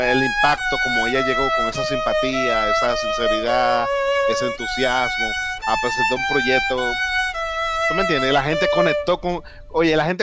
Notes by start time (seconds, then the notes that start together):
0.00 G#5
0.57 F#5
1.14 E5
1.74 D#5
2.32 E5
2.88 D#5
3.46 C#5
4.58 F#5
5.61 A5
6.15 G5
6.77 F#5
7.33 E5
8.50 D5